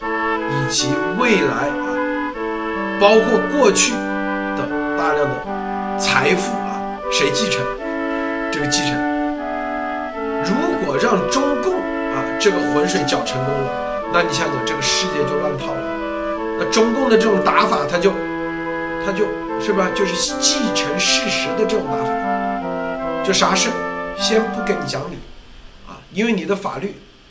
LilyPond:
<<
  \new Staff \with { instrumentName = "flute" } { \time 4/4 \tempo 4 = 77 cis''8 b'8 a'4 b'4 cis''4 | d''8 cis''8 b'4 a'4 g'4~ | g'4 d''4 e''4 fis''4 | e''2 d''4 e''4 |
fis''4 e''8 d''8 cis''4 d''4 | e''8 d''8 cis''4 d''4 b'4~ | b'4 c''4 d''4 e''4 | f''4 e''4 d''2 | }
  \new Staff \with { instrumentName = "oboe" } { \time 4/4 a'8 gis'8 fis'4. gis'8 a'4~ | a'4 g'4 fis'4 d'4~ | d'4 b'4 a'2 | gis'4 a'4 b'4 a'4~ |
a'4 b'4 a'2 | b'4 a'2 gis'4~ | gis'4 a'4 g'2 | a'4 ais'8 c''8 a'4 g'8 f'8 | }
  \new Staff \with { instrumentName = "clarinet" } { \time 4/4 e'4 fis'8 e'8 d'4 e'4 | d'2. b4~ | b4 g'4 e'4 d'4 | b4 cis'4 fis'4 e'4 |
d'8 cis'8 b4 e'4 fis'4 | e'2 fis'4 e'4~ | e'2 d'4 c'4~ | c'2. b4 | }
  \new Staff \with { instrumentName = "bassoon" } { \time 4/4 a4 d'8 cis'8 b4 a8 g8 | fis4 g4 d4 g4~ | g4 b4 cis'4 d'4~ | d'4 a4 b4 cis'4 |
d'4 gis4 a4 gis8 fis8 | gis4 a4 d4 e4~ | e4 a8 b8 c'8 b8 c'8 b8 | a8 g8 f8 e8 f4 g4 | }
>>